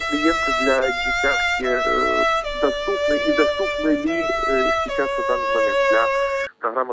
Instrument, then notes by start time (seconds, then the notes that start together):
violin
0.00 E5
0.81 F5
1.64 E5
2.43 D5
4.07 E5
4.88 C#5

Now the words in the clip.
клиенты для десятки э, доступны и доступны ли э, сейчас на данный момент для программ